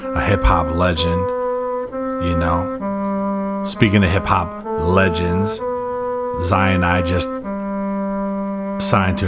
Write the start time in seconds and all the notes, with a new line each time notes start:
0.00 C4
0.94 B3
1.91 C4
2.79 G3
3.74 G#3
4.63 A3
5.58 B3
6.49 C4
7.42 G3